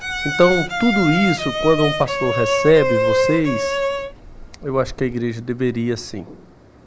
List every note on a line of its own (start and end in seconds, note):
0.00 0.68 F#5
0.69 1.38 F5
1.38 2.06 D#5
2.07 2.73 C#5
2.73 3.41 C5
3.44 4.12 C#5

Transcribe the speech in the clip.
Então, tudo isso, quando um pastor recebe vocês, eu acho que a igreja deveria sim.